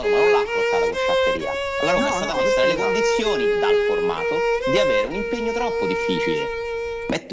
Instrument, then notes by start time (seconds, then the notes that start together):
violin
0.02 G#4
0.46 A#4
0.92 C5
1.40 C#5
2.32 C5
2.76 A#4
3.22 G#4
4.16 A#4
4.60 C5
5.10 A#4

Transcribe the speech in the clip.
Roma non l'ha affrontata con sciatteria. La Roma no, è stata no, messa nelle no. condizioni dal formato di avere un impegno troppo difficile. Met-